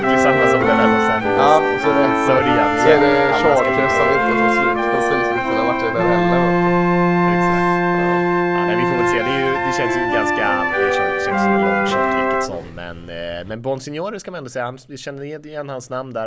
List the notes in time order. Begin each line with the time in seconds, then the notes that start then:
0.00 C4 G4 E5
0.30 A#3
0.62 A3 A4 F#5
1.20 B3 D4 G4 G5
1.77 C#4 E4 A4
2.40 D4 F5
2.98 A#4
3.56 C4 G4 C5 E5
3.90 A#3
4.14 A3 F4 F5
4.74 A#3 D5 G5
5.36 C4 E4 C5
5.95 F3 F4 A5
8.93 F4
9.20 G5
9.54 A5
9.82 E4
10.07 D4 D5
10.42 C4
10.70 B3 G4 G5
11.28 G3 C5 F5
11.61 B4
11.90 C4 C5 E5